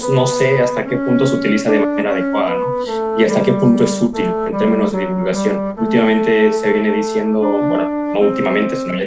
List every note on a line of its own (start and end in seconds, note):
0.00 0.82 B3
0.84 1.66 C#4
1.66 2.05 D4
2.05 2.45 C#4
2.45 2.85 B3
2.85 3.27 A3
3.27 4.09 G3
4.12 4.51 A3
4.51 4.91 G3
4.91 5.32 F#3
5.33 5.74 G3
5.76 7.39 A3
7.39 8.19 D4
8.19 9.01 C4